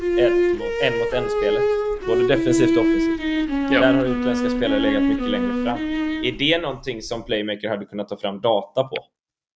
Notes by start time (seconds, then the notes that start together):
0.00 F4
0.59 A#4
1.12 G#4
2.02 F#4
2.32 E4
3.19 D#4
3.48 C#4
4.06 B3
4.64 C#4
5.19 B3
5.75 D#4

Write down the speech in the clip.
mm. ett, en mot en-spelet, både defensivt och offensivt. Ja. Där har utländska spelare legat mycket längre fram. Är det någonting som Playmaker hade kunnat ta fram data på?